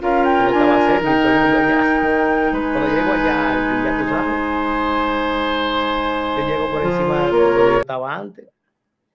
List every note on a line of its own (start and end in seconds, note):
0.00 0.52 C#4
0.00 1.01 F4
0.00 2.52 A#4
0.00 0.24 F5
0.24 0.49 G5
0.50 1.01 D4
0.50 1.01 G#5
1.01 2.02 D#4
1.01 6.82 D#4
1.01 2.55 G5
2.02 2.51 D#3
2.51 6.80 G#3
2.51 4.04 B4
2.51 7.34 G#5
4.06 7.33 C5
6.82 7.30 F3
6.82 7.82 F4
7.30 7.81 A#3
7.30 7.83 A#4
7.30 7.83 C#5